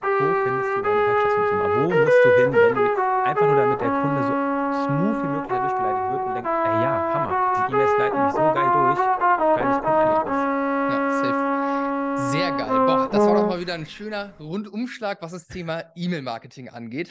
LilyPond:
\new Staff \with { instrumentName = "trombone" } { \time 4/4 \tempo 4 = 142 g'2 gis'2~ | gis'8 ais'8 b'4 ais'8 gis'8 fis'4 | gis'4 cis'2.~ | cis'4 fis'2~ fis'16 e'8.~ |
e'4~ e'16 fis'4 gis'4 cis'8 dis'16~ | dis'16 f'4 fis'8 f'8 dis'8 cis'8 dis'8.~ | dis'16 cis'2.~ cis'8.~ | cis'2 c'4 gis4 | }